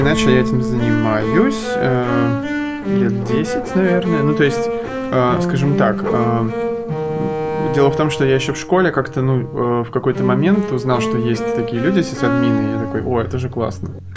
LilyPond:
\new Staff \with { instrumentName = "double bass" } { \time 4/4 \tempo 4 = 148 a2 d'4 a4 | b4 cis'4 d'4 g4 | a8 b8 c'8 ais8 a4 ais4 | c'4 f4 g4 a4 |
ais4 dis2.~ | dis1~ | dis4 g4 gis4 a4 | ais4 c'4 cis'2 | }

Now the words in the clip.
иначе, я этим занимаюсь э, лет 10, наверное. Ну, то есть, э, скажем так, э, Дело в том, что я еще в школе как-то, ну, э, в какой-то момент узнал, что есть такие люди, сисадмины, и я такой, о, это же классно.